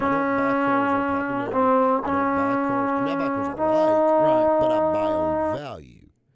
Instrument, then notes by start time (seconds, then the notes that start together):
trombone
0.00 C#4
1.51 C4
2.05 C#4
3.56 D#4